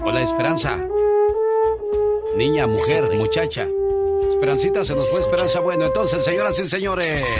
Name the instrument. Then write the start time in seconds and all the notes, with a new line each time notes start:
horn
0.00 E4
0.67 F#4
0.89 G#4
1.33 A4
1.79 G#4
2.21 A4
3.56 G4
4.89 C5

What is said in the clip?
Hola, Esperanza. Niña, mujer, muchacha. Esperancita, se nos fue Esperanza. Bueno, entonces, señoras y señores.